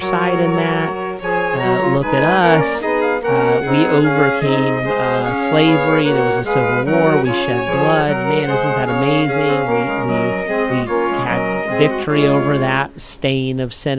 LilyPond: <<
  \new Staff \with { instrumentName = "trumpet" } { \time 4/4 \tempo 4 = 149 cis''2. gis''4 | ais''4 gis''4 fis''8 d''8 dis''8 f''8 | fis''2 f''4 dis''4~ | dis''4 f''2 fis''4 |
f''4 fis''4 gis''2 | fis''2 f''2~ | f''4 dis''2 cis''4 | dis''2 cis''2 | }
  \new Staff \with { instrumentName = "violin" } { \time 4/4 ais'2. cis''4~ | cis''4 b'4 ais'4 gis'4 | ais'4 gis'2. | c''4 cis''2. |
b'4 ais'4 cis''2 | ais'4 c''4 cis''4 gis'4 | ais'2 gis'8 fis'8 f'4 | ais'4 gis'8 fis'8 f'2 | }
  \new Staff \with { instrumentName = "saxophone" } { \time 4/4 fis'2. gis'4 | fis'8 f'8 dis'4 cis'4 dis'4 | cis'4 dis'4 cis'4 dis'4 | gis'2. fis'4 |
gis'4 cis'8 fis'8 f'8 fis'8 gis'4 | ais'4 gis'2 cis'4~ | cis'2 c'4 cis'4~ | cis'4 c'4 gis2 | }
  \new Staff \with { instrumentName = "bassoon" } { \time 4/4 fis2. f4 | fis4 gis4 ais4 b4 | ais4 c'4 cis'4 c'4 | gis4 cis'4 b4 ais4 |
gis4 fis4 cis4 f4 | fis4 gis4 cis4 cis'8 c'8 | ais8 gis8 fis4 gis4 ais8 gis8 | fis4 gis4 cis2 | }
>>